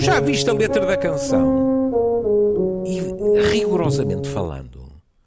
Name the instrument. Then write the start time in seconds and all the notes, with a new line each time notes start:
tuba
0.00 C#3
0.68 C#4
1.28 C4
1.91 A#3
2.23 G#3
2.56 F#3
3.19 G#3
3.83 C#3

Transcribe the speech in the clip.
já viste a letra da canção? E rigorosamente falando,